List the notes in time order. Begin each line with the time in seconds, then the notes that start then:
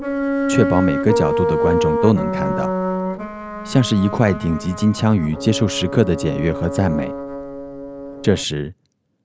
0.00 C#4
1.07 A#3
2.13 F#3
3.17 G#3
5.31 C#3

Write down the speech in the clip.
确保每个角度的观众都能看到，像是一块顶级金枪鱼接受时刻的检阅和赞美。这时。